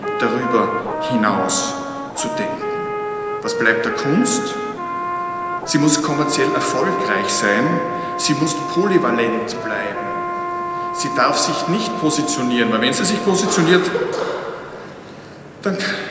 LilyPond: \new Staff \with { instrumentName = "trombone" } { \time 4/4 \tempo 4 = 139 gis'4 f'4 dis'4 cis'4~ | cis'4 dis'4 gis'2 | ais'4 gis'2 f'4~ | f'4 e'4 f'2~ |
f'1~ | f'2 e'4 f'4~ | f'1~ | f'1 | }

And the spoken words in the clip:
darüber hinaus zu denken. Was bleibt der Kunst? Sie muss kommerziell erfolgreich sein, sie muss polyvalent bleiben. Sie darf sich nicht positionieren, weil wenn sie sich positioniert, dann